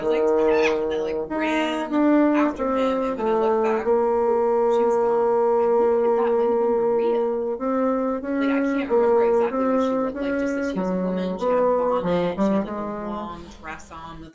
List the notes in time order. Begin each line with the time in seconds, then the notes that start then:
0.00 D#3
1.29 D#4
1.89 D4
2.57 C4
3.17 A3
3.84 A#3
7.58 C4
8.21 C#4
8.89 A#3
9.49 C4
10.13 C#4
10.75 F#3
11.38 B3
12.02 F3
12.36 G3
12.64 G#3